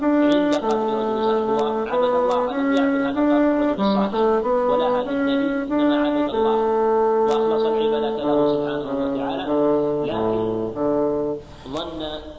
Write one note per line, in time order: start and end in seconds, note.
0.00 0.61 D4
0.61 1.87 A3
1.89 2.49 B3
2.49 3.12 C#4
3.13 3.77 D4
3.77 4.08 G3
4.11 4.42 A3
4.42 5.04 B3
5.04 5.67 C#4
5.68 6.31 D4
6.31 8.20 A3
8.20 8.83 D3
8.83 9.44 C#3
9.44 10.07 D3
10.08 10.71 A2
10.74 11.37 D3